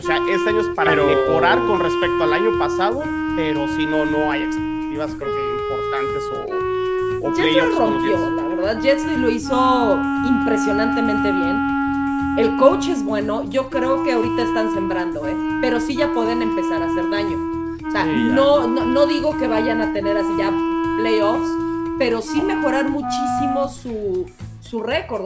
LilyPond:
\new Staff \with { instrumentName = "clarinet" } { \time 4/4 \tempo 4 = 81 f'4 g'4 f'2 | dis'2. gis'4~ | gis'8. fis'4 e'2 dis'16~ | dis'8. cis'2.~ cis'16~ |
cis'2~ cis'8 e'4.~ | e'8 dis'4 e'2~ e'8 | dis'4 e'4 dis'4 e'4~ | e'2 dis'4 b4 | }